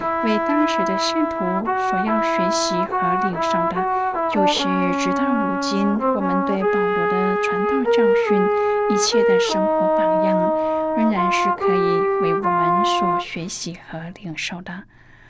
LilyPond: \new Staff \with { instrumentName = "trombone" } { \time 4/4 \tempo 4 = 145 e'1 | fis'4 e'2 fis'4 | e'4 fis'4 e'8 d'8 cis'4~ | cis'2~ cis'8 c'8 cis'4 |
gis'2. ais'4 | gis'2 ais'4 dis'4~ | dis'2. f'4 | g'2 f'2 | }